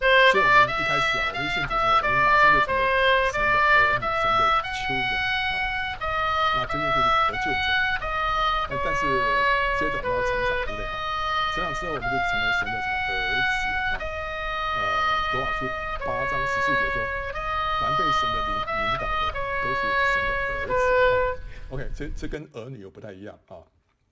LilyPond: \new Staff \with { instrumentName = "oboe" } { \time 4/4 \tempo 4 = 90 c''8 d''8 e''4 f''8 e''8 d''4 | c''4 d''4 e''4 fis''4~ | fis''4 dis''4 e''4 fis''4 | dis''4 cis''2 b'4 |
dis''2 f''4 fis''4~ | fis''4 dis''2. | cis''2 dis''2 | e''8 dis''8 cis''2 b'4 | }